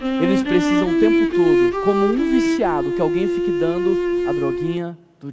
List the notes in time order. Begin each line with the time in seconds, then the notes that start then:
0.00 C4
0.45 D4
0.86 E4
1.32 F4
1.72 G4
2.17 E4
2.61 F4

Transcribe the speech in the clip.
eles precisam o tempo todo, como um viciado, que alguém fique dando a droguinha do